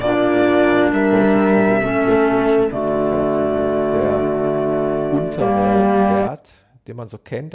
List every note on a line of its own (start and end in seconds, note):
0.00 0.91 A#3
0.00 1.81 D4
0.00 0.92 F4
0.00 0.90 D5
0.91 1.80 G3
0.91 1.82 A#4
0.91 2.71 E5
1.80 2.70 A3
1.80 2.70 C#4
1.80 2.72 A4
2.70 5.38 D3
2.70 5.37 A3
2.70 5.37 F#4
2.70 6.28 D5
5.37 6.28 G3
5.37 6.27 A#3
5.37 6.26 G4